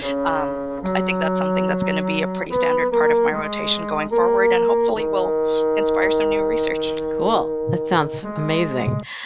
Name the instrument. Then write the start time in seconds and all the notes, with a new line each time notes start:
bassoon
0.00 C#3
0.82 F#3
2.49 B3
2.90 A#3
3.31 G#3
4.09 A#3
4.95 D#3
8.22 G#3